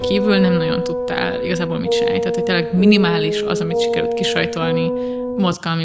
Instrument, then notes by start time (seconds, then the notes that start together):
tuba
0.00 B3
1.83 A#3
2.77 G#3
3.69 A#3
4.59 B3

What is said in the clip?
kívül nem nagyon tudtál igazából mit csinálni. Tehát, hogy tényleg minimális az, amit sikerült kisajtolni mozgalmi